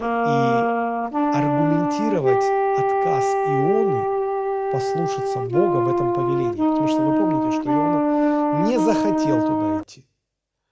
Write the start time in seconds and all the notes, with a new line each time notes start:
0.00 A#3
1.11 D4
2.21 G4
5.47 F4
6.55 D#4
7.63 D4
8.72 D#4